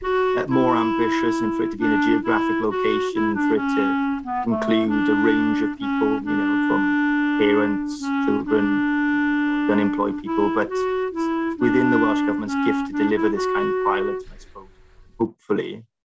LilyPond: \new Staff \with { instrumentName = "clarinet" } { \time 4/4 \tempo 4 = 135 fis'4 e'2. | d'4 e'4 fis'4 e'8 d'8 | cis'4. b8 a4 d'4~ | d'4 cis'4 d'2~ |
d'2 cis'4 d'4~ | d'2. e'4 | fis'4 e'4 d'2 | cis'4 d'8 e'8 fis'2 | }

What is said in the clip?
uh, more ambitious and for it to be in a geographic location and for it to include a range of people, you know, from parents, children, you know, employed, unemployed people. But it's, it's within the Welsh Government's gift to deliver this kind of pilot. And I suppose, hopefully,